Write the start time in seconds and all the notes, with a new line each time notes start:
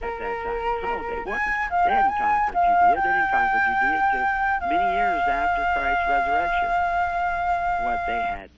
0.01 A#4
1.26 G#5
1.70 F5
1.88 G5
2.08 G#5
2.54 F5
2.95 G5
4.60 F5